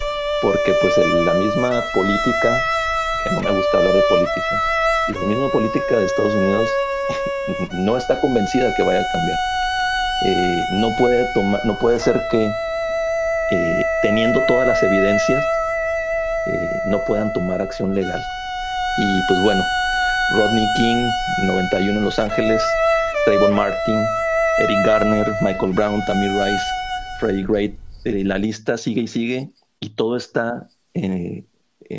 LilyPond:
\new Staff \with { instrumentName = "violin" } { \time 4/4 \tempo 4 = 70 d''2 e''2 | d''4 e''4 cis''2~ | cis''4 fis''2.~ | fis''2 e''2~ |
e''1~ | e''4 fis''2.~ | fis''2 e''4 d''8 e''8~ | e''2 fis''2 | }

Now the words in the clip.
porque pues la misma política, que no me gusta hablar de política, la misma política de Estados Unidos no está convencida que vaya a cambiar. Eh, no, puede tomar, no puede ser que eh, teniendo todas las evidencias eh, no puedan tomar acción legal. Y pues bueno, Rodney King, 91 en Los Ángeles, Trayvon Martin, Eric Garner, Michael Brown, Tamir Rice, Freddie Gray, la lista sigue y sigue y todo está en,